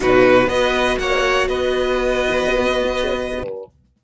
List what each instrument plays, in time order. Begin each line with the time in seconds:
0.00 cello B2, viola D#4, violin F#4 B4
0.47 cello B3, viola F#4, violin B4 D#5
0.98 cello A#3, violin C#5 F#5
1.48 cello B3, violin B4 D#5